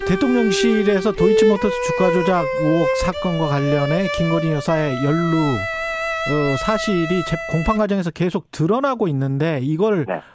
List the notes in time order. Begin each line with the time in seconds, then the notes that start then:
0.00 G4
1.17 A4
1.55 B4
2.34 C5
3.12 D5
4.67 E5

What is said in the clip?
대통령실에서 도이치모터스 주가 조작 의혹 사건과 관련해 김건희 여사의 연루 어, 사실이 재- 공판 과정에서 계속 드러나고 있는데 이걸 네.